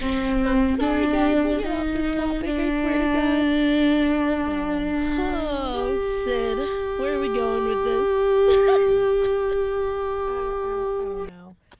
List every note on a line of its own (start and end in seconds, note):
0.00 0.80 C4
0.80 1.62 D4
1.63 2.44 D#4
2.44 5.73 D4
5.73 11.28 G4